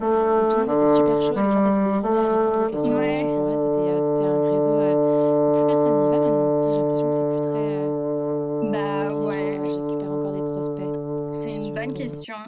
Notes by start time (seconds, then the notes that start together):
0.00 A3
0.65 D3
1.34 G3
2.02 A3
2.71 D3